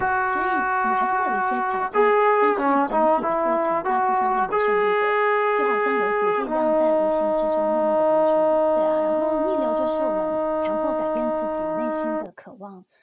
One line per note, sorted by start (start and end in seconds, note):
0.00 1.92 F#4
1.94 2.57 G#4
2.57 2.90 C#4
2.90 3.21 D#4
3.21 3.84 E4
3.84 4.49 F#4
4.51 6.45 G#4
6.45 12.26 D#4